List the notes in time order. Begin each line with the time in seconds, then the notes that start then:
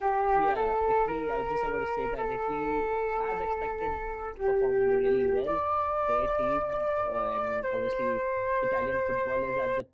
0.00 G4
0.55 A4
1.07 A#4
2.17 A4
4.37 G4
5.45 D5
7.63 C5